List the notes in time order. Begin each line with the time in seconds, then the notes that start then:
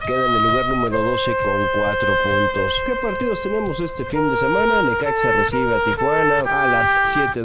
0.00 D#5
0.90 C5
4.13 A#4
5.04 A4
5.51 A#4
5.97 A4
6.44 G4